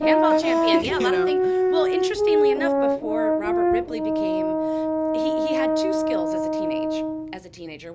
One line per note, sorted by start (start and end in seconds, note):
0.01 0.42 D#4
0.42 0.85 E4
0.87 2.15 F#4
2.15 2.56 G#4
2.56 2.99 C#4
3.01 3.42 D#4
3.42 3.85 F4
3.87 7.40 D#4